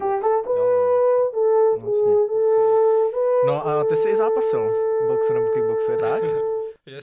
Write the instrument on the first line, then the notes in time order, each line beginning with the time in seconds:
horn
0.00 G4
0.22 A4
0.46 B4
1.33 A4
1.83 G#4
2.28 A4
3.13 B4
3.61 A4